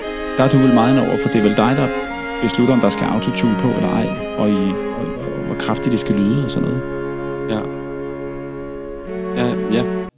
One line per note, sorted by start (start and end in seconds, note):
0.00 1.05 C4
0.00 1.04 D#4
0.00 2.07 G#4
0.00 1.03 D#5
1.03 4.14 C#4
1.03 1.55 C#4
1.03 3.10 F5
1.55 2.06 C4
2.06 2.58 A#3
2.06 4.15 A#4
2.62 3.11 G#3
3.11 4.14 F#3
3.11 4.66 D#5
4.16 5.21 G#3
4.16 5.19 C4
4.16 5.19 G#4
4.66 10.09 C#5
5.19 9.05 C#3
5.19 9.05 G#3
5.19 9.08 F4
9.05 10.08 F#3
9.05 10.09 A3
9.05 10.09 F#4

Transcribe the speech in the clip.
der er du vel meget over, for det er vel dig, der beslutter, om der skal autotune på eller ej, og, i, og, og, og hvor kraftigt det skal lyde og sådan noget. Ja. Ja, ja.